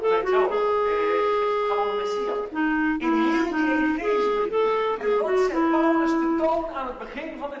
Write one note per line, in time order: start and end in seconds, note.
0.00 0.23 A4
0.23 0.48 F#4
0.48 2.48 G#4
2.51 2.99 D#4
2.99 3.48 E4
3.48 3.98 D#4
4.00 4.48 G#4
4.48 4.98 A4
5.00 5.24 G#4
5.24 5.49 F#4
5.51 6.51 E4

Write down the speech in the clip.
om zijn zoon, de Heer Jezus Christus. Het gaat om de Messias. In heel die Efezebrief. En wat zet Paulus de toon aan het begin van dit